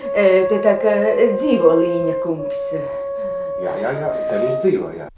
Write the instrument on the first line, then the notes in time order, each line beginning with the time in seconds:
horn
0.00 C#5
0.77 C5
2.35 C#5
3.92 D#5